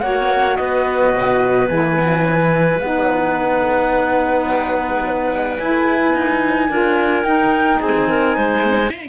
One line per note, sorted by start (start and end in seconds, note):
0.00 0.58 A#3
0.00 1.69 F#4
0.00 0.58 C#5
0.00 0.56 F#5
0.56 1.13 B3
0.56 6.70 B4
0.56 1.67 D#5
1.13 1.68 B2
1.68 2.80 E3
1.68 2.80 E4
1.68 2.79 G#5
2.80 5.57 B3
2.80 5.58 D#4
2.80 5.57 F#5
5.57 6.69 E4
5.57 6.13 E4
5.57 7.24 G#5
6.13 6.69 D#4
6.69 7.23 D4
6.69 7.23 F4
6.69 7.79 A#4
7.23 8.90 D#4
7.23 7.79 D#4
7.23 7.79 G5
7.79 8.37 C4
7.79 8.07 G#4
7.79 8.91 G#5
8.08 8.36 A#4
8.36 8.91 G#3
8.36 8.91 C5